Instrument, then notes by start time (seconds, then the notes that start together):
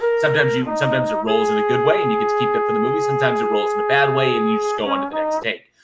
trombone
0.00 A#4
0.66 D#4
1.26 G#4
4.82 C#4
5.11 D#4